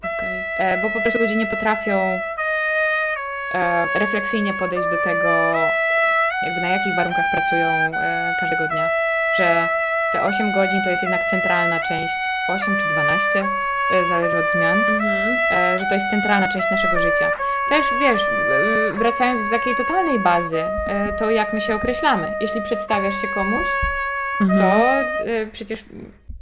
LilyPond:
\new Staff \with { instrumentName = "trumpet" } { \time 4/4 \tempo 4 = 76 e''2. dis''4 | cis''2 d''4 e''4 | fis''4 g''4 fis''4 e''4~ | e''4 fis''4 e''4 fis''4 |
d''4 cis''4 d''4 e''4 | fis''4 e''8 d''8 cis''4 d''4 | cis''2 dis''2~ | dis''4 cis''2 dis''4 | }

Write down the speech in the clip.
E, bo po prostu ludzie nie potrafią e, refleksyjnie podejść do tego, jakby na jakich warunkach pracują e, każdego dnia. Że te 8 godzin to jest jednak centralna część, 8 czy 12, e, zależy od zmian, Mhm. e, że to jest centralna część naszego życia. Też wiesz, wracając do takiej totalnej bazy, to jak my się określamy. Jeśli przedstawiasz się komuś, Mhm. to przecież